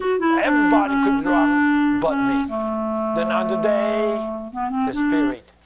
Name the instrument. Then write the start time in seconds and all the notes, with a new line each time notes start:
clarinet
0.00 F#4
0.19 E4
0.44 D4
0.83 C#4
1.22 D4
2.07 C#4
2.48 A3
4.52 B3
4.70 C4
4.92 D4